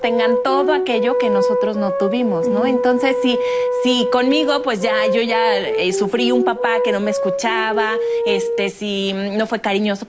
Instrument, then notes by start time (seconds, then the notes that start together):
horn
0.00 B4
0.45 F#4
0.88 B4
1.73 C#5
2.19 B4
4.78 C5
5.23 B4
5.63 A4
5.88 G4
6.13 F#4
6.55 B4
6.99 C#5
7.44 F#4
7.67 G#4
7.87 A#4